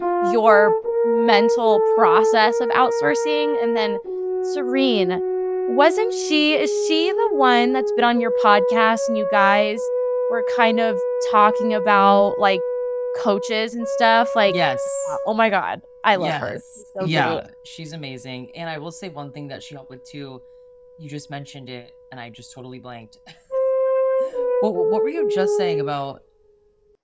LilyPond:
\new Staff \with { instrumentName = "horn" } { \time 4/4 \tempo 4 = 74 f'8 a'8 ais'4 a'4 ais'4~ | ais'4 fis'2. | gis'2 b'4 cis''4 | b'1~ |
b'4 cis''2 b'4~ | b'1~ | b'1~ | b'4 c''4 b'8 a'8 gis'4 | }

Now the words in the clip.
your mental process of outsourcing. And then Serene, wasn't she, is she the one that's been on your podcast and you guys were kind of talking about like coaches and stuff? Like, Yes. oh my God, I love her. She's so Yeah, great. she's amazing. And I will say one thing that she helped with too. You just mentioned it and I just totally blanked. What what were you just saying about